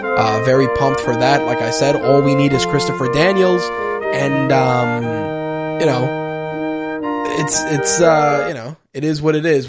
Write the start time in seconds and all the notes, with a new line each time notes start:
0.00 A3 C4 C5 F5
0.26 D#5
0.51 A#3 F4 A#4 D5
1.03 D#4 G5
1.99 A3 C4 C5 F5
2.49 F3 F4 A4
3.01 A#3 A#4 D5
3.76 G#3
4.00 G3 D#4 D#5
4.30 D#3
4.49 A#3 F5
4.78 D4
5.01 D#3 D#4 G5
6.51 D#4
6.99 D4 F4 A#5
7.50 D#4 G5
7.74 G3 A#4 D#5
8.01 A#3 D5 F5
8.26 G#4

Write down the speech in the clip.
uh, very pumped for that. Like I said, all we need is Christopher Daniels and, um, you know, it's, it's, uh, you know, it is what it is.